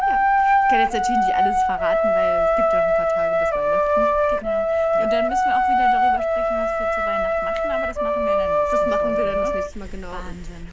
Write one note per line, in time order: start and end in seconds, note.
0.00 0.88 G5
0.89 1.77 F#5
1.77 3.51 E5
3.51 4.40 D5
4.42 5.29 E5
5.29 6.17 F#5
6.17 7.94 E5
7.95 9.71 D5